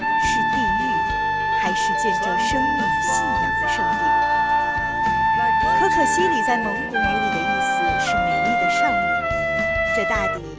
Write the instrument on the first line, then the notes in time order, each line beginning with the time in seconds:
trumpet
0.00 A5
6.93 G5
8.06 F5
9.22 E5